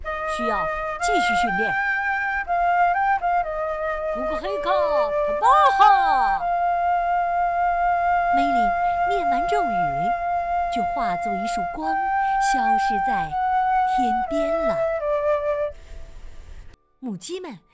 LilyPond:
\new Staff \with { instrumentName = "flute" } { \time 4/4 \tempo 4 = 122 dis''2 f''4 g''4~ | g''4 f''4 g''8 f''8 dis''4~ | dis''4 d''2 g''4~ | g''4 f''2.~ |
f''1~ | f''1 | g''2. fis''4~ | fis''4 e''4. d''4. | }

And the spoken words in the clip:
需要继续训练。古古黑卡塔巴哈！梅林念完咒语，就化作一束光，消失在天边了。母鸡们